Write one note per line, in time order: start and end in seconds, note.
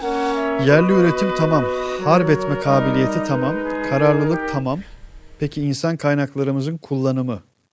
0.00 0.66 A#3
0.00 0.66 C#4
0.00 0.67 C#5
0.00 0.33 F#5
0.34 0.67 E5
0.66 1.97 B3
0.66 2.64 F#4
0.66 1.99 B4
0.66 1.99 D#5
1.97 2.63 F#3
1.97 3.64 A#4
1.97 2.63 C#5
2.63 3.28 G3
2.63 4.64 D#4
2.63 3.29 D#5
3.28 3.94 G#3
3.28 3.96 B4
3.64 4.30 G#4
3.98 4.64 D#3
3.98 4.64 A#4
4.30 4.63 G4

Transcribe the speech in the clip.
Yerli üretim tamam, harp etme kabiliyeti tamam, kararlılık tamam. Peki insan kaynaklarımızın kullanımı?